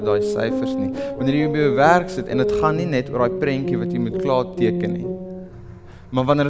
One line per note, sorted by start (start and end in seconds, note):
0.00 0.45 G#3
0.47 0.93 C4
0.94 1.17 C#4
1.17 1.39 C4
1.39 1.59 A#3
1.59 1.81 G#3
1.83 2.28 F#3
2.30 2.75 G#3
2.75 3.19 C#3
3.19 3.62 F#3
3.62 4.08 F3
4.11 4.56 F#3
4.56 5.01 F3
5.02 5.47 F#3